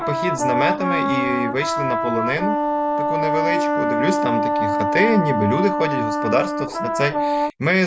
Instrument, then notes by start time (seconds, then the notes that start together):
trombone
0.00 E4
0.38 D4
0.77 C#4
1.57 E4
2.36 D4
6.73 E4
7.12 D4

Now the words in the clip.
похід з наметами і вийшли на полонину, таку невеличку. Дивлюсь, там такі хати, ніби люди ходять, господарство, все це. Ми